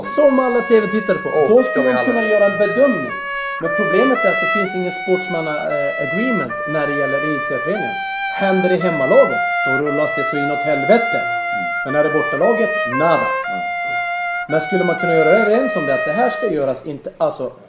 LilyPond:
\new Staff \with { instrumentName = "trumpet" } { \time 4/4 \tempo 4 = 116 cis''2. dis''4~ | dis''2 cis''4 d''4 | e''4 fis''2 e''4~ | e''8 d''2~ d''8 g''4~ |
g''4 e''4 f''4 e''4 | f''2. d''4 | dis''4 c''4 f''2 | fis''4 f''4 dis''2 | }